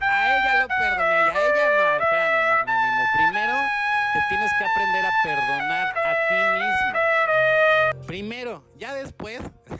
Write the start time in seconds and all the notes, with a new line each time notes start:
0.00 G5
0.68 F#5
0.98 E5
1.34 D5
1.99 E5
2.66 A5
3.32 G#5
4.64 A5
5.27 G#5
5.60 F#5
5.95 E5
6.59 F#5
6.94 E5
7.26 D#5